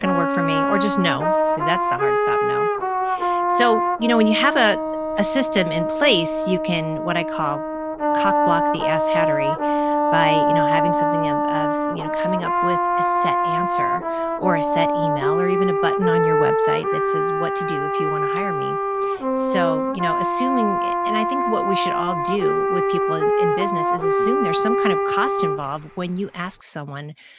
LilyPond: \new Staff \with { instrumentName = "trombone" } { \time 4/4 \tempo 4 = 75 cis'4. dis'8 f'8 gis'4 fis'8 | f'4 dis'2.~ | dis'2 d'4 dis'4 | d'2. dis'8 f'8~ |
f'4. e'8 d'4 g'4 | a'4 g'2. | c'4 f'2. | g'4 gis'8 f'8 g'2 | }